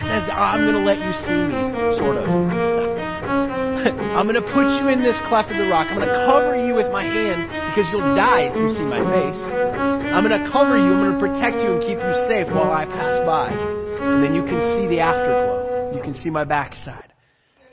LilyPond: \new Staff \with { instrumentName = "double bass" } { \time 4/4 \tempo 4 = 120 dis'4 d'4 dis'8 d'8 c'8 ais8 | gis8 f8 ais4 dis'8 cis'8 c'4 | gis4 cis'4 dis'4 e'4 | b2 e'4 dis'4 |
cis'8 b8 a8 gis8 fis4 b8 cis'8 | d'4 cis'2 ais4 | b4 fis4 b4 gis4 | cis'4 ais4 b2 | }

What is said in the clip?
says, I'm going to let you see me, sort of. I'm going to put you in this cleft of the rock. I'm going to cover you with my hand because you'll die if you see my face. I'm going to cover you. I'm going to protect you and keep you safe while I pass by. And then you can see the afterglow. You can see my backside.